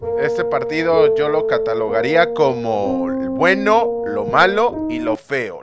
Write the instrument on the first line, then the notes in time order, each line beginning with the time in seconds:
tuba
0.01 A#3
0.92 A3
1.87 A#3
2.83 C4
3.75 A#3
4.72 D#4